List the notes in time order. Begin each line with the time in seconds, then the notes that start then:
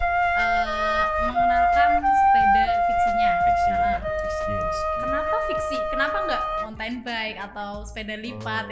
0.00 F5
0.65 D#5
1.34 F5
2.02 G5
2.65 F5
4.01 D#5